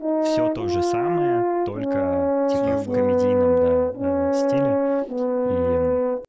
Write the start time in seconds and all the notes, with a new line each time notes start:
0.00 D#4
0.58 F4
1.74 C#4
2.86 B3
3.94 C#4
5.08 B3